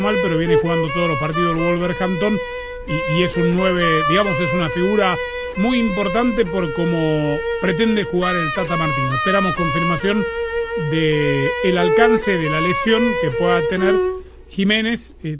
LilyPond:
\new Staff \with { instrumentName = "viola" } { \time 4/4 \tempo 4 = 135 b'4 a'8 b'8 cis''4 d''8 c''8 | b'2~ b'8 c''4 ais'8 | c''8 d''4 c''4 b'4.~ | b'8 c''2 ais'4.~ |
ais'2~ ais'8 dis''8. b'16 cis''8~ | cis''8 dis''4 cis''4 ais'4.~ | ais'4 b'4. a'4 b'8 | cis''4 b'4 ais'4 fis'4 | }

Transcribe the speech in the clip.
mal, pero viene jugando todos los partidos del Wolverhampton y, es un nueve, digamos, es una figura muy importante por cómo pretende jugar el Tata Martino. Esperamos confirmación de el alcance de la lesión que pueda tener Jiménez, eh,